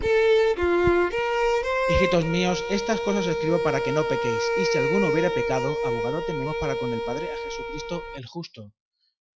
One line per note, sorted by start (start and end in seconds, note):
0.01 0.56 A4
0.57 1.11 F4
1.11 1.63 A#4
1.63 2.17 C5
2.21 8.18 A#4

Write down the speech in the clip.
Hijitos míos, estas cosas os escribo para que no pequéis. Y si alguno hubiera pecado, abogado tenemos para con el Padre a Jesucristo el justo.